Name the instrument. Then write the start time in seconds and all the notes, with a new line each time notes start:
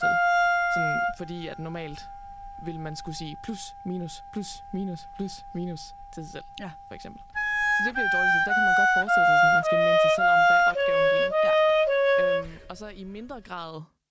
clarinet
0.00 F5
1.12 G5
7.34 G#5
7.94 G5
8.48 F#5
9.06 F5
9.62 D#5
10.17 F5
10.74 C#5
11.31 D#5
11.87 C#5